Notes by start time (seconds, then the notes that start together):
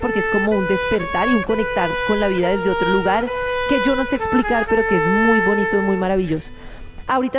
0.00 A4
0.50 B4
0.98 C#5
1.48 B4
2.41 A#4
3.26 B4
4.19 A4
4.43 G#4
4.66 A4